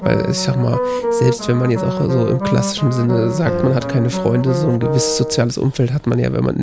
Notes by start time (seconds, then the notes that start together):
0.00 F#3
0.70 B3
1.01 A#3
1.38 G#3
1.74 F#3
2.06 F3
2.39 G3
2.76 G#3
3.07 F#3
3.44 F3
3.78 C#3
4.11 F#3
4.44 F3
4.79 D#3